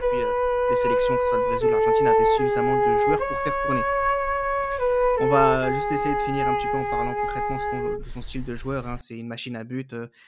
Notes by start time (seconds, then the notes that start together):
0.00 B4
1.60 A4
2.37 G#4
3.19 C#5
4.79 B4
5.17 A4
5.61 G#4